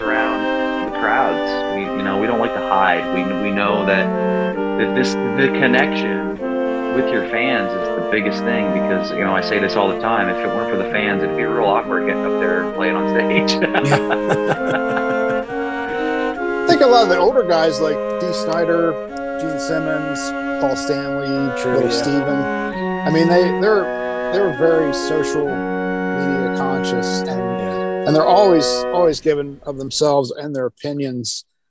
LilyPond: <<
  \new Staff \with { instrumentName = "clarinet" } { \time 4/4 \tempo 4 = 66 c''4 d''4 dis''2 | d''8 c''8 ais'2 c''4 | d''4 dis''2 d''4 | dis''2. cis''8 c''8 |
f''4 fis''4 f''4 dis''4~ | dis''4 f''2. | fis''4 ais''4 gis''2 | fis''2 cis''4 dis''4 | }
  \new Staff \with { instrumentName = "horn" } { \time 4/4 g'1 | a'4 g'2 f'4~ | f'4 dis'4 f'2 | g'4 gis'4 ais'4 gis'4 |
c''4 ais'4 gis'8 ais'8 c''4~ | c''4 cis''2.~ | cis''4. ais'8 dis''4 cis''8 gis'8 | ais'2. b'4 | }
  \new Staff \with { instrumentName = "saxophone" } { \time 4/4 dis'4 d'4 c'2 | a4 d'4 dis'4 c'4 | ais8 a8 ais4 f4 ais4~ | ais4 c'4 dis'2 |
c'4 cis'8 dis'8 f'8 g'8 gis'4~ | gis'1 | cis'4 fis'2 f'4 | cis'2 fis'2 | }
  \new Staff \with { instrumentName = "cello" } { \time 4/4 c'4 b4 c'2 | fis4 g2 a4 | ais4 g4 a4 ais4 | dis4 gis4 g4 gis4 |
a4 ais8 c'8 cis'4 gis4~ | gis4 cis'2~ cis'8 b8 | ais8 gis8 fis4 b4 cis'4 | fis2. b4 | }
>>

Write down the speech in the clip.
around the crowds we you know we don't like to hide we we know that that this the connection with your fans is the biggest thing because you know I say this all the time if it weren't for the fans it'd be real awkward getting up there and playing on stage yeah, I think a lot of the older guys like Dee Snider, Gene Simmons, Paul Stanley, True, Little yeah. Steven. I mean, they they're they're very social media conscious and yeah. and they're always always giving of themselves and their opinions.